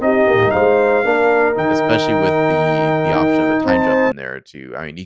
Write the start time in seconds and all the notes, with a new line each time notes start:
0.00 C4 D#4 G4 D#5
0.27 A#3
0.50 G#3 C5 F5
1.04 A#3 D4 A#4
1.54 D#3 D#4 G5
3.11 D#4
3.64 C4 C5 A5